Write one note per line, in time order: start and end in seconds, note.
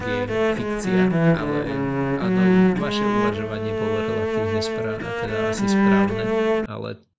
0.00 0.28 B3
0.28 0.56 A3
0.58 0.84 G#3
0.84 1.11 F#3
1.11 1.39 E3
1.39 1.66 D3
1.66 2.20 C#3
2.20 2.76 F#3
2.78 3.33 G#3
3.33 5.00 A3
5.01 5.29 A#3
5.29 5.57 A3
5.57 6.09 G3
6.09 6.64 A3